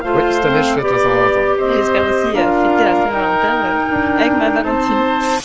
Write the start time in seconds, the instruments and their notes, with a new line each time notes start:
0.00 bassoon A3, clarinet F4, oboe C5, flute F5
0.42 clarinet C4
0.77 bassoon B3, clarinet G4, oboe D5, flute D5
1.57 bassoon C4, oboe C5, flute D#5
2.32 bassoon D4, clarinet F4, oboe A#4, flute F5
3.09 clarinet D#4, bassoon D#4, flute G5
3.89 bassoon D4
4.63 bassoon C4, oboe C5, flute A5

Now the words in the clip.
Oui, cette année, je fête la Saint-Valentin. J'espère aussi euh, fêter la Saint-Valentin euh, avec ma Valentine.